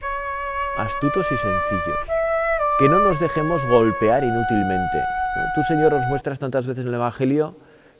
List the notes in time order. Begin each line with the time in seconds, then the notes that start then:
0.01 C#5
1.01 D5
2.08 E5
2.59 D5
3.09 C#5
4.14 F#5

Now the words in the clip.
Astutos y sencillos. Que no nos dejemos golpear inútilmente. Tú, Señor, nos muestras tantas veces en el Evangelio